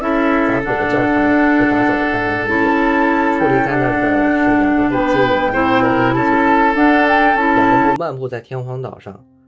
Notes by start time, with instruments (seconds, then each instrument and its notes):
0.00 bassoon C#4, clarinet E4, oboe A4, flute E5
0.63 clarinet D4, bassoon D4, flute F#5
2.45 bassoon C#4, clarinet E4, flute A5
3.39 flute G5
3.68 bassoon D4, clarinet D4, flute F#5
4.90 bassoon B3, oboe B4, flute G5
5.52 bassoon C4, clarinet E4, oboe C5
5.83 oboe A#4
6.12 bassoon C#4, oboe A4, flute A5
6.74 clarinet D4, bassoon D4, flute F#5
7.07 flute G5
7.34 bassoon C#4, clarinet E4, flute A5